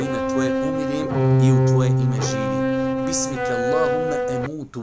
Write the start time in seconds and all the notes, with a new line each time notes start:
0.00 C4
1.11 C3
2.24 C4
3.34 B3